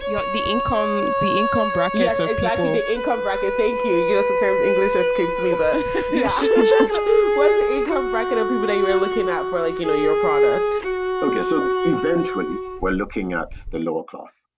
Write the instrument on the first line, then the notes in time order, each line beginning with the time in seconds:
violin
0.00 C#5
2.95 B4
6.40 A4
6.89 G#4
7.88 F#4
9.82 G#4
10.83 F#4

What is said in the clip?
Your the income the income bracket yes of exactly people. the income bracket. Thank you. You know sometimes english escapes me but yeah. What's the income bracket of people that you were looking at for like you know your product? Okay, so eventually we're looking at the lower class,